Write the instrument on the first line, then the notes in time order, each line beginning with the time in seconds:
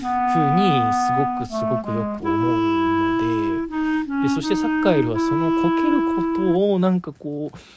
clarinet
0.00 B3
1.48 A3
1.82 G#3
2.22 E4
3.68 D#4
4.05 C#4
4.40 D#4
5.11 E4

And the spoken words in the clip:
風にすごくすごくよく思うのででそしてサッカーエルはそのこけることをなんかこ